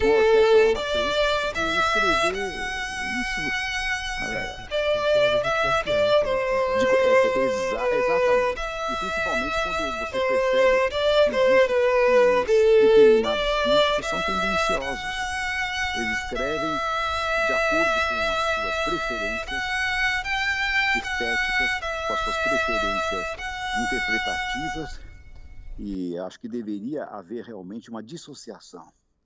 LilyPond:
\new Staff \with { instrumentName = "violin" } { \time 4/4 \tempo 4 = 77 a'4 d''4 e''4 fis''4~ | fis''2 d''4 e''8 d''8 | c''2 b'4 e''4~ | e''4 c''4 d''8 c''8 b'4 |
a'4 d''4 e''4 fis''4~ | fis''4 e''2.~ | e''4 fis''4 g''4 fis''4 | e''2 fis''2 | }